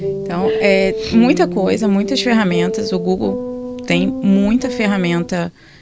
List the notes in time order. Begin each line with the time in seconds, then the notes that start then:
0.00 G3
0.39 A3
1.10 F3
1.80 G3
2.49 A3
3.21 B3
3.90 C4
4.59 B3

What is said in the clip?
Então, é muita coisa, muitas ferramentas. O Google tem muita ferramenta